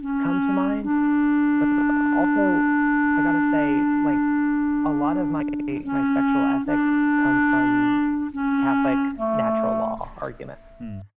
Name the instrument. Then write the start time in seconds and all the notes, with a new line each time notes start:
clarinet
0.00 C#4
0.81 D4
5.83 C#4
6.64 D4
8.31 C#4
9.15 A3